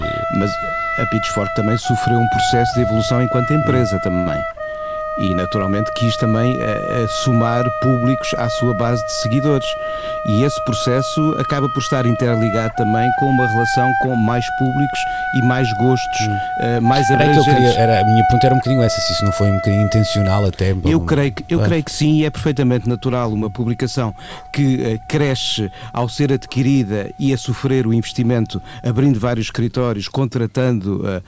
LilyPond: \new Staff \with { instrumentName = "flute" } { \time 4/4 \tempo 4 = 66 e''2 fis''4 e''4~ | e''4 dis''2.~ | dis''1~ | dis''4. e''8 fis''8 g''4 fis''8~ |
fis''2~ fis''8 g''4 fis''8~ | fis''8 e''2 fis''4.~ | fis''1~ | fis''1 | }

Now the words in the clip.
Mas a Pitchfork também sofreu um processo de evolução enquanto empresa hum. também e naturalmente quis também uh, somar públicos à sua base de seguidores. E esse processo acaba por estar interligado também com uma relação com mais públicos e mais gostos hum. uh, mais era abrangentes. Que eu queria, era, a minha pergunta era um bocadinho essa, se isso não foi um bocadinho intencional até. Eu, creio, que, eu creio que sim, e é perfeitamente natural uma publicação que uh, cresce ao ser adquirida e a sofrer o investimento, abrindo vários escritórios, contratando